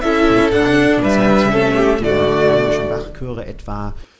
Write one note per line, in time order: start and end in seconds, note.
0.00 0.51 C#4
0.00 0.52 E4
0.00 1.01 A4
0.00 0.50 E5
0.51 1.01 D4
0.51 1.49 D4
0.51 1.01 F#5
1.01 1.52 G3
1.01 1.51 B4
1.01 2.03 E5
1.49 2.02 A3
1.49 1.99 C#4
1.49 1.75 A4
1.75 2.00 G4
2.02 3.02 D3
2.02 3.03 A3
2.02 3.04 F#4
2.02 3.03 D5